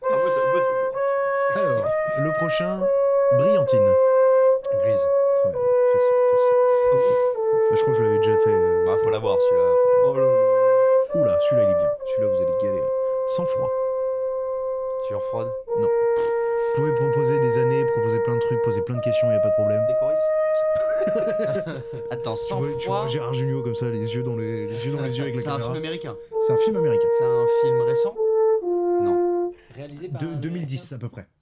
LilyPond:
\new Staff \with { instrumentName = "horn" } { \time 4/4 \tempo 4 = 65 c''4 cis''4 dis''4 cis''4 | c''4 cis''4 b'2 | a'2 b'4 c''4 | d''4 c''2.~ |
c''4 ais'2.~ | ais'8 dis''2. ais'8~ | ais'1~ | ais'8 a'8 ais'4. a'8 f'4 | }